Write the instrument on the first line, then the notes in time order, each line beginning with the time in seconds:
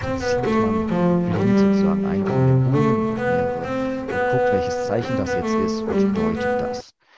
double bass
0.01 C4
0.20 B3
0.45 A3
0.89 F3
1.37 G3
2.29 C3
2.73 A3
3.17 B3
3.63 C4
4.11 B3
5.03 C4
5.25 B3
5.42 A3
5.91 G3
6.14 A3
6.35 B3